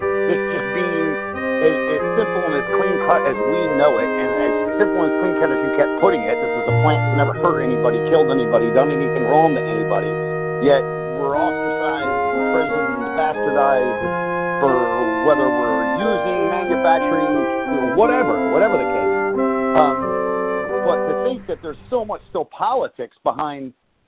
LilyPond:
<<
  \new Staff \with { instrumentName = "trumpet" } { \time 4/4 \tempo 4 = 90 d''2 dis''4 d''4~ | d''4 c''2 ais'4~ | ais'4 f''2 dis''4~ | dis''1~ |
dis''4 fis''4 f''4. fis''8 | gis''2 a''2 | g''2. f''4~ | f''4 e''4 d''2 | }
  \new Staff \with { instrumentName = "horn" } { \time 4/4 b'2 c''2 | b'4 c''4 gis'4 g'4~ | g'4 ais'4. gis'8 fis'4~ | fis'1~ |
fis'4 ais'4 gis'4 ais'4 | c''2. d''4~ | d''4 c''4. b'8 a'4 | g'2 a'4 g'4 | }
  \new Staff \with { instrumentName = "trombone" } { \time 4/4 g'2. gis'4 | g'8 f'8 dis'2.~ | dis'2 d'4 ais4~ | ais1~ |
ais4 dis'4 f'8 dis'8 cis'4 | dis'4 f'2.~ | f'4 e'8 f'8 g'8 e'8 f'8 e'8 | d'4 c'2 b4 | }
  \new Staff \with { instrumentName = "tuba" } { \time 4/4 g2 c'4 f4 | g4 gis8 ais8 c'8 d'8 dis'4~ | dis'4 ais4 ais,4 dis4~ | dis1~ |
dis4 dis'4 cis'8 c'8 ais4 | gis4 f4 f'8 e'8 d'8 c'8 | ais8 g8 c'8 d'8 e'8 c'8 d'8 c'8 | b8 g8 c'4 fis4 g4 | }
>>